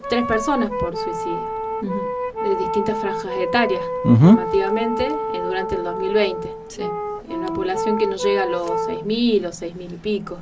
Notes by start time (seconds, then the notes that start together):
0.00 C#5
0.67 B4
0.91 A4
1.86 B4
2.32 A4
3.26 B4
4.19 A4
6.75 G#4
7.25 E4
7.70 A4
8.16 B4
8.62 A4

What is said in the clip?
tres personas por suicidio de distintas franjas etarias llamativamente eh, durante el 2020 sí en una población que no llega a los 6.000 o 6.000 y pico